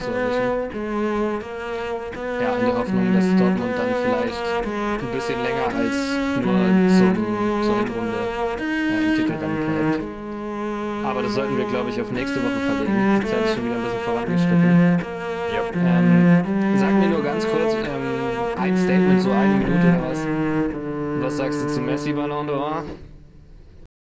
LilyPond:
\new Staff \with { instrumentName = "cello" } { \time 4/4 \tempo 4 = 84 b4 gis4 ais4 b4 | fis4 b4 ais8 gis8 ais4 | cis'4 fis4 gis4 ais4 | dis'4 dis4 gis2~ |
gis4 cis'4 g8 a8 ais4 | f4 ais4 f4 g4 | a4 ais4 fis4 g8 f8 | dis4 d2. | }